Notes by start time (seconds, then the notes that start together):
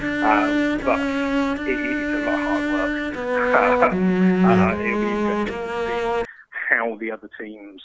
0.00 D4
0.81 C#4
1.56 D4
3.15 B3
3.90 F#3
4.68 G#3
5.49 A#3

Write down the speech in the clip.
Um, but it, it's a lot of hard work. um, uh, it'll be interesting to see how the other teams.